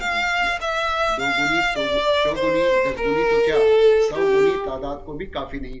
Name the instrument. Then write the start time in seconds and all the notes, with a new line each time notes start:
violin
0.00 F5
0.60 E5
1.18 F5
1.75 D5
2.35 C5
2.97 A#4
3.52 A4
4.15 G4